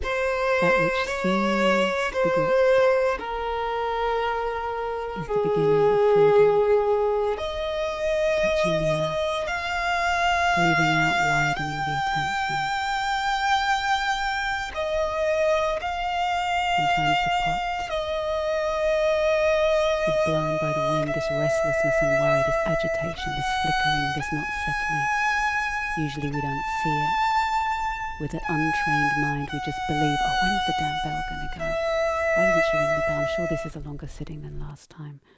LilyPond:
\new Staff \with { instrumentName = "violin" } { \time 4/4 \tempo 4 = 57 c''4 cis''4 c''4 ais'4~ | ais'4 gis'2 dis''4~ | dis''4 f''2 g''4~ | g''2 dis''4 f''4~ |
f''4 dis''2. | e''2 fis''4 gis''4~ | gis''4 a''2 gis''4 | fis''2 e''2 | }